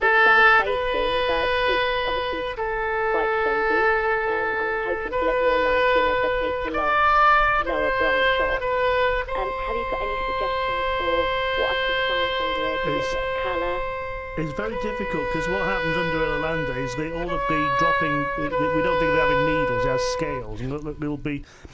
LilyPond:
\new Staff \with { instrumentName = "oboe" } { \time 4/4 \tempo 4 = 94 a'4 b'2. | a'1 | b'2~ b'8 d''4. | c''4. b'4 c''4.~ |
c''1~ | c''2. b'4~ | b'2. cis''4~ | cis''4 b'2. | }